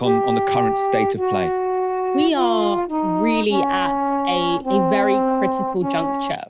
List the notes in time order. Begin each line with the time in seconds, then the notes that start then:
0.00 G4
1.14 F#4
2.31 F4
2.87 D#4
3.45 C#4
4.60 C4
5.76 C#4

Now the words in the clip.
on, on the current state of play? We are really at a, a very critical juncture